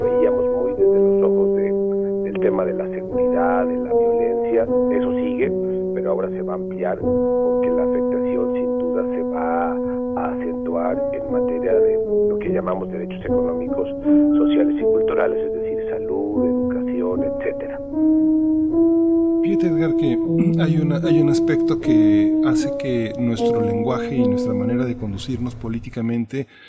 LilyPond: \new Staff \with { instrumentName = "tuba" } { \time 4/4 \tempo 4 = 77 b4 g2 fis4 | b4 ais4 b4 fis4~ | fis4 b2.~ | b2 cis'8 b8 a8 gis8 |
fis4 b8 cis'8 d'4 a4~ | a4 b4 cis'4 dis'4 | e'2 e4 e'4 | dis'4 cis'4 ais4 b4 | }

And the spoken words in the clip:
veíamos muy desde los ojos de del tema de la seguridad, de la violencia, eso sigue, pero ahora se va a ampliar porque la afectación sin duda se va a acentuar en materia de lo que llamamos derechos económicos, sociales y culturales, es decir, salud, educación, etcétera. Fíjate, Edgar, que hay, una, hay un aspecto que hace que nuestro lenguaje y nuestra manera de conducirnos políticamente